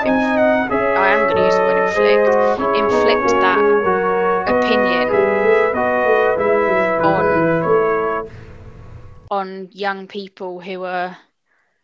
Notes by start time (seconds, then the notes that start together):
0.00 C4 D#4 D#5
0.06 G#5
0.37 F#5
0.69 C#4 G#4 C#5 E5
1.29 F#3 A4 D#5
1.94 G#3 G#4 C5
2.26 F#4
2.57 C#4 E4 G#4 C#5
2.90 B3 D#4
3.19 A#3 C#4 F#4
3.52 G#3 G#4
3.81 F#3 F#4 A#4
4.46 B3 B4 D#5
5.08 G3 G#4 E5
5.42 A3
5.73 B3 F#4 D#5
6.04 A3
6.36 G#3 E4 E5
6.67 F#3
6.99 E3 B4
7.15 G#3
7.32 E3
7.61 A3 C#5
7.94 A4